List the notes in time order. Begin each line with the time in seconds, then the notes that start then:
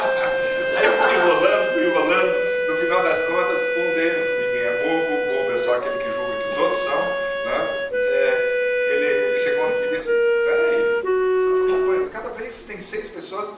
0.00 C5
2.11 B4
5.80 C#5
7.91 B4
10.04 A#4
11.03 F#4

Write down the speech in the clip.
Aí eu fui enrolando, fui enrolando, no final das contas, um deles, ninguém é bobo, bobo é só aquele que julga que os outros são, né? É, ele, ele chegou e disse, peraí, acompanhando, cada vez tem seis pessoas